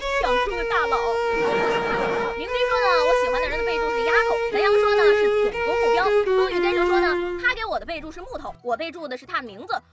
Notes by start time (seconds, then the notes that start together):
0.00 C#5
0.23 B4
0.49 A#4
2.47 B4
3.50 A#4
4.51 G#4
5.52 A#4
6.03 G#4
6.26 F#4
6.50 F4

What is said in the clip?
养猪的大佬。明君说呢，我喜欢的人的备注是丫头。陈阳说呢是总攻目标。风雨兼程说呢，他给我的备注是木头，我备注的是他名字。